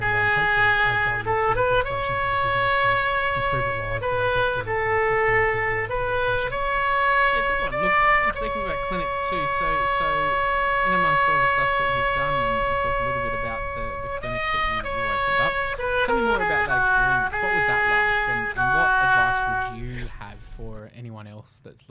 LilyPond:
\new Staff \with { instrumentName = "oboe" } { \time 4/4 \tempo 4 = 97 gis'2 a'8 b'8 cis''4~ | cis''2~ cis''8 b'4 a'8~ | a'4. b'4 cis''4.~ | cis''8 d''4 cis''2~ cis''8~ |
cis''1~ | cis''2. dis''4 | cis''4. b'8 ais'8 gis'8 fis'4 | gis'2 fis'2 | }